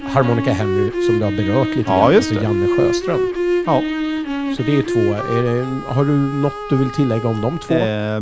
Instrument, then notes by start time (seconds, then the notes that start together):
viola
0.00 C#4
0.59 F#4
0.93 F4
1.21 D#4
1.84 C#4
2.11 D#4
2.46 F4
3.01 F#4
3.34 F4
3.64 D#4
4.24 C#4
4.58 D#4
4.85 F4
5.17 G4
5.45 G#4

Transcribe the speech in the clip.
Harmonica Henry som du har berört lite Ja, grann, alltså det. Janne Sjöström. Ja. Så det är två. Är det, har du något du vill tillägga om de två? Eh,